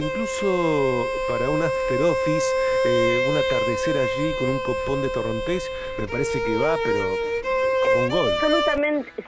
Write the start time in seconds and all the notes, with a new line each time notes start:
0.00 C5
6.08 A#4
7.43 C5
8.09 D5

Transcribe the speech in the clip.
incluso para un after office, eh, un atardecer allí con un copón de torrontés, me parece que va, pero como un gol. Absolutamente,